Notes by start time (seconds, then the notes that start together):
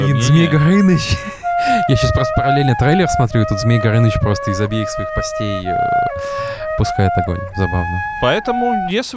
0.00 C#5
1.42 F5
1.87 D#5
2.33 F5
2.56 F#5
2.68 G#5
2.79 F#5
3.03 F5
3.29 D#5
4.20 C#5
4.68 D#5
5.64 F5
6.09 C#5
6.56 D#5
6.82 F5
6.93 F#5
7.03 F5
7.26 C#5
7.52 G#5
8.42 F#5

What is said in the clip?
Блин, мнение. Змей Горыныч. Я сейчас просто параллельно трейлер смотрю, и тут Змей Горыныч просто из обеих своих постей э, пускает огонь. Забавно. Поэтому, если